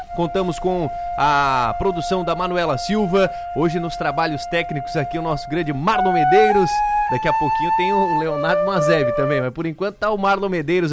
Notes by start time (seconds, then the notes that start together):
0.00 F5
5.90 F#5
6.49 G#5
7.08 A5
8.26 D5